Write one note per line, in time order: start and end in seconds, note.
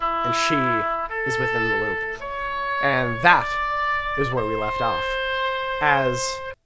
0.00 1.09 E4
1.09 2.18 A4
2.20 3.27 C#5
3.27 4.36 D5
4.36 6.54 C5